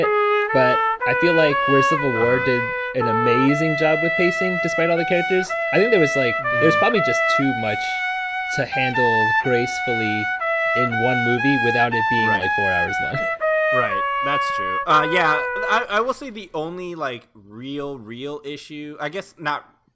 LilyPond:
\new Staff \with { instrumentName = "trumpet" } { \time 4/4 \tempo 4 = 121 gis'4 a'4 b'4 cis''4 | b'2 a'4 e''4~ | e''2 fis''4 e''4~ | e''4 d''4 e''4 fis''4~ |
fis''4. g''8 a''4 fis''4~ | fis''4 e''4 fis''4 gis''4 | a''4 gis''4 fis''8 e''8 dis''4 | cis''2 b'2 | }